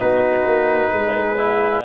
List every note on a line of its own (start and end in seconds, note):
0.00 0.46 B3
0.00 1.37 D#4
0.00 0.93 F#4
0.00 1.81 B4
0.46 0.92 A#3
0.92 1.81 G#3
0.92 1.81 G#4
1.37 1.81 E4